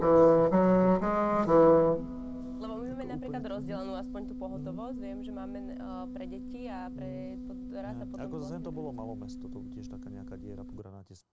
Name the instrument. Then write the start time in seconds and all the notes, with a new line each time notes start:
bassoon
0.00 E3
0.51 F#3
1.00 G#3
1.45 E3
1.94 B3